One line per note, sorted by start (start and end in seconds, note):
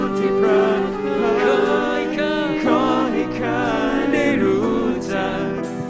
0.00 0.91 G4
0.92 1.81 G#4
1.81 3.62 D#4
3.67 4.58 C#4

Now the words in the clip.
ที่พระพักขอให้ข้าขอให้ข้าได้รู้จัก